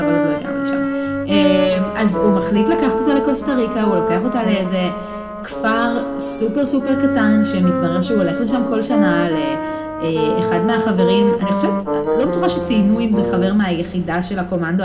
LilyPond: \new Staff \with { instrumentName = "bassoon" } { \time 4/4 \tempo 4 = 142 d'4 cis'2 d'4 | gis4 e4 a2 | gis4 a4 gis8 fis8 gis4~ | gis4 cis2. |
cis'2 c'4 cis'4 | cis4 d'4 dis'2 | a2 ais4 g4 | d8 dis8 f2 ais,4 | }